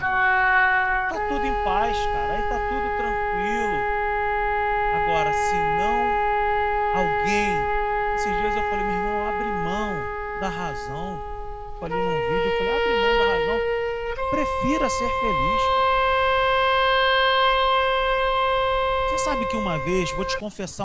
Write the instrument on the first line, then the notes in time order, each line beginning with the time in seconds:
oboe
0.00 F#4
1.14 G#4
11.89 A#4
14.17 C5